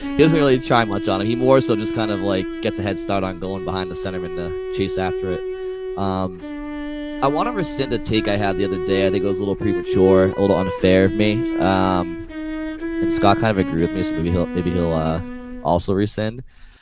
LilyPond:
\new Staff \with { instrumentName = "viola" } { \time 4/4 \tempo 4 = 122 cis'4 e'2.~ | e'2. fis'4~ | fis'1~ | fis'4 d'2.~ |
d'8 e'8 fis'2~ fis'8 f'8 | fis'4 b'4 e'2~ | e'4 dis'4 e'4. cis'8 | dis'4 b2. | }